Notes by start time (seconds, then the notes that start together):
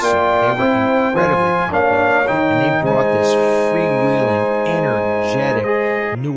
0.00 A#3 F4 D5 G5
0.57 C4 E4 C5
1.14 F3 F4 G#5
1.69 A#3 D4 C#5 F5
2.27 D#3 D#4 G5
2.81 G#3 C5 G#5
5.63 G#4 D#5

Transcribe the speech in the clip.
scene. They were incredibly popular, and they brought this freewheeling, energetic New